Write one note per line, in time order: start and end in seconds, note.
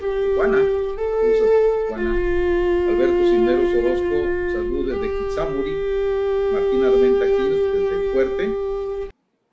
0.00 0.97 G4
0.97 1.95 A4
1.95 4.90 F4
4.91 9.09 G4